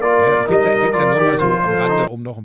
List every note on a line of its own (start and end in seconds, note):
0.00 0.46 A#3
0.00 0.45 F4
0.00 1.64 A#4
0.00 0.47 D5
0.45 0.93 G3
0.45 0.92 D#4
0.45 0.92 D#5
0.92 1.15 F3
0.92 1.15 F4
0.92 1.38 D5
1.15 1.39 D#3
1.15 1.39 G4
1.38 2.07 F3
1.38 1.85 F4
1.38 2.07 C5
1.64 2.07 A4
1.88 2.07 D#4